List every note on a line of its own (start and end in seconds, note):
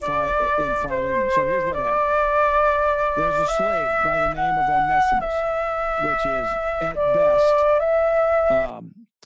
0.01 0.88 D5
0.89 1.73 C5
1.73 3.47 D5
3.47 4.34 E5
4.35 5.20 F#5
5.20 6.94 E5
6.94 7.79 D5
7.79 8.66 E5